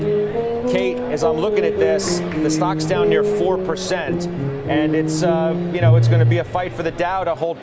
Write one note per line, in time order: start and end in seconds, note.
0.00 0.29 G#3
0.34 0.62 A#3
0.62 1.20 B3
1.20 1.45 A#3
1.45 1.74 G#3
1.75 2.04 G3
2.06 2.32 F3
2.32 2.89 D#3
2.92 3.46 G#3
3.46 4.04 F#3
4.08 4.37 F3
4.37 4.65 C#3
4.66 5.22 D#3
5.22 5.80 F3
5.80 6.37 A#2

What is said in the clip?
Kate, as I'm looking at this, the stock's down near 4%, and it's, you know, it's going to be a fight for the Dow to hold